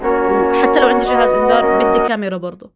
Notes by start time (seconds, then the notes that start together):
0.00 A#3 C#4 F#4 C#5
1.05 B3 D#5
1.58 A#3 C#4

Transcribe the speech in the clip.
وحتى لو عندي جهاز إنذار بدي كاميرا برضو.